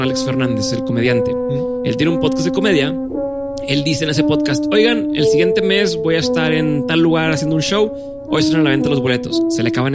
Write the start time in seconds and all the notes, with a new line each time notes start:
0.01 C4
1.04 B3
2.06 C4
3.13 C#4
4.14 D4
5.17 A3
6.21 B3
7.25 C#4
8.28 D#4
8.79 B3
9.30 E4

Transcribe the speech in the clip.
Alex Fernández, el comediante? Mm. Él tiene un podcast de comedia. Él dice en ese podcast, oigan, el siguiente mes voy a estar en tal lugar haciendo un show. Hoy están a la venta los boletos. Se le acaban